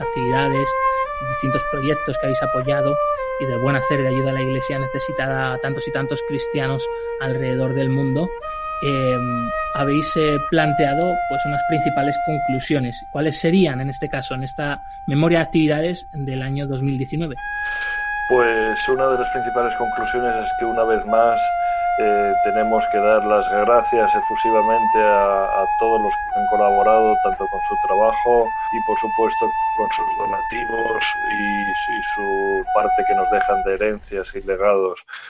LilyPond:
\new Staff \with { instrumentName = "flute" } { \time 4/4 \tempo 4 = 57 ais'8 c''8 d''4 dis''8 d''8 c''4~ | c''4 ais'2. | dis''2 f''2 | g''1~ |
g''8 gis''4. fis''2 | f''2 fis''8 gis''8 a''4 | gis''4 fis''4 gis''4 a''4~ | a''4 gis''2 fis''4 | }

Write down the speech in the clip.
actividades, distintos proyectos que habéis apoyado y del buen hacer de ayuda a la Iglesia necesitada a tantos y tantos cristianos alrededor del mundo. Eh, habéis eh, planteado pues unas principales conclusiones. ¿Cuáles serían en este caso, en esta memoria de actividades del año 2019? Pues una de las principales conclusiones es que una vez más eh, tenemos que dar las gracias efusivamente a, todos los que han colaborado, tanto con su trabajo y, por supuesto, con sus donativos y, su parte que nos dejan de herencias y legados,